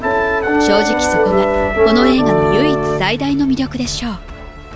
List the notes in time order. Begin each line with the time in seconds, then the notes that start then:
0.00 C#4 E4 A4 A5
0.41 D4 F#5
0.68 C#4
0.88 B3 B4
1.14 A3
1.29 G3 E5
1.75 A3 C#4 A4
1.98 G4
2.17 D3 A3 F#4 D5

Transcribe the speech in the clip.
正直そこがこの映画の唯一最大の魅力でしょう。